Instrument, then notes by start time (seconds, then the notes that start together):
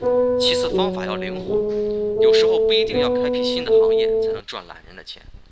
tuba
0.01 B3
0.71 F#3
1.48 G#3
2.16 A3
2.93 B3
3.66 A3